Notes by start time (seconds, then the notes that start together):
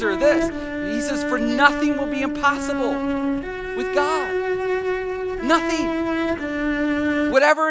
0.00 E4
0.51 D4
2.45 C#4
3.42 F#4
5.38 E4
6.38 D4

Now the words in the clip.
her this He says, For nothing will be impossible with God. Nothing. Whatever